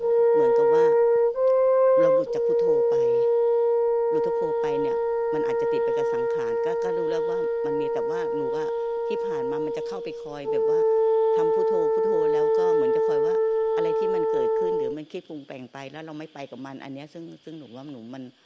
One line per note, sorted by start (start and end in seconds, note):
0.00 1.34 A#4
1.34 2.25 C5
2.26 10.43 A#4
10.43 14.98 A4